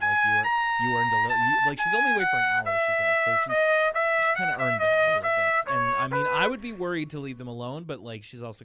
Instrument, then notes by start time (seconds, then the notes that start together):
trumpet
0.00 G#5
0.43 A#5
1.29 A5
1.77 G#5
2.19 F#5
2.65 E5
3.48 D#5
3.94 E5
4.35 F#5
4.58 E5
4.79 D#5
5.22 E5
5.66 C#5
6.11 B4